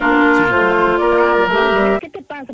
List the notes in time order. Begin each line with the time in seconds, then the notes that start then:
0.00 A#3 D4 F4 A#4
0.49 A3 F4 C5
0.97 A#3 A#4 D5
1.47 A3 G4 E5
1.74 G3